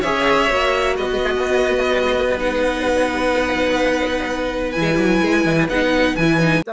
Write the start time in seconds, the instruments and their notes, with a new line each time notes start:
0.00 cello C#4, viola G#4, violin C#5 E5
0.48 cello A#3, viola F#4
0.95 cello B3, violin B4 D#5
2.37 viola D#4, violin F#5
4.71 cello E3, viola E4, violin G#5
4.97 cello F#3
5.21 cello G#3
5.45 cello E3
5.68 cello B3, viola D#4, violin F#5
6.15 cello E3, viola E4, violin G#5
6.40 viola D#4